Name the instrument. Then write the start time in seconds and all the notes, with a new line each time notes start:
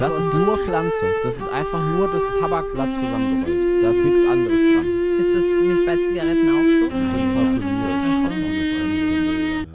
viola
0.00 G4
0.67 A4
1.39 G4
2.75 C4
3.45 F4
4.49 E4
4.82 F4
6.21 E4
6.90 C4
7.61 C#4
8.29 D#4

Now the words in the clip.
Das ist nur Pflanze. Das ist einfach nur das Tabakblatt zusammengerollt. Da ist nichts anderes dran. Ist es nicht bei Zigaretten auch so? Die sind parfümiert. So so. Schrott noch Zumindest drin, so einige. viel Müll. Ja.